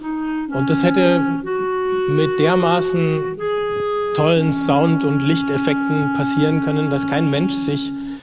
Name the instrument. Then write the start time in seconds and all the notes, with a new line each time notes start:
clarinet
0.00 D#4
0.48 C#4
1.42 F#4
3.37 G#4
4.35 C#4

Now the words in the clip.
Und das hätte mit dermaßen tollen Sound- und Lichteffekten passieren können, dass kein Mensch sich